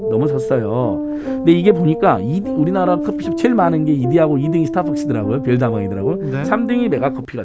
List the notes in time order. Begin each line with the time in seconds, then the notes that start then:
0.00 A3
0.80 D4
1.24 C4
1.62 A#3
2.43 C4
2.82 D4
3.23 E4
3.59 C4
4.03 F4
4.40 E4
4.80 D4
5.22 C4
5.61 A#3
5.99 G3
6.41 C4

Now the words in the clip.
넘어섰어요. 근데 이게 보니까 이, 우리나라 커피숍 제일 많은 게 2위하고 2등이 스타벅스더라고요. 별다방이더라고요. 네. 3등이 메가커피가